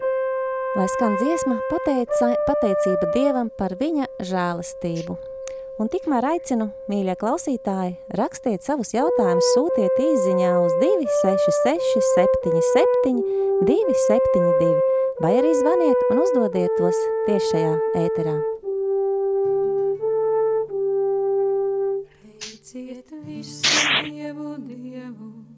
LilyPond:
\new Staff \with { instrumentName = "horn" } { \time 4/4 \tempo 4 = 87 c''2. d''4~ | d''4 c''2.~ | c''1~ | c''4 b'4 c''2 |
d''4 c''4 b'4 g'4 | c''2 b'2 | a'2. g'4~ | g'4 a'4 g'2 | }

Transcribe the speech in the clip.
lai skan dziesma pateica, pateicība Dievam par viņa žēlastību. Un tikmēr aicinu, mīļie klausītāji, rakstiet savus jautājumus, sūtiet īziņā uz 266 77 272 vai arī zvaniet un uzdodiet tos tieši šajā ēterā. Teiciet visu dievu, dievu,